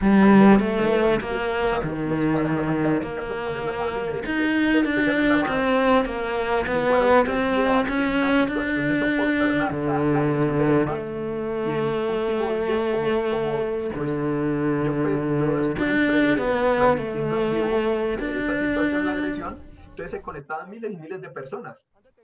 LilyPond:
\new Staff \with { instrumentName = "cello" } { \time 4/4 \tempo 4 = 99 g4 a4 ais4 dis4~ | dis4 ais2 dis'4 | d'4 c'4 ais4 b4 | c'4 cis'4 d'2 |
d2 a2~ | a2. d4~ | d2 d'4 b4 | a2 d'2 | }